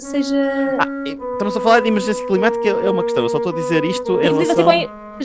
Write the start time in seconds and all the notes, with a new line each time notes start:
0.00 C#4
1.18 B3
2.33 A#3
3.48 B3
4.03 A#3
4.64 G#3